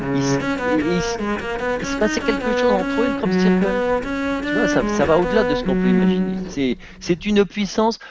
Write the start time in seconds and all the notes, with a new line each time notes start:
0.00 C#3
0.40 C#4
0.58 B3
0.81 A#3
1.19 G#3
1.39 A#3
1.59 B3
1.82 C#4
2.01 D#4
2.21 C#4
2.41 B3
2.79 C#4
3.24 F#3
3.62 B3
4.03 C#4
4.43 D4
4.80 G#3
5.06 A#3
5.22 B3
5.64 F#3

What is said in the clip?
Il, il, se passait quelque chose entre eux et le crop circle. Tu vois, ça, va au-delà de ce qu'on peut imaginer. C'est, une puissance.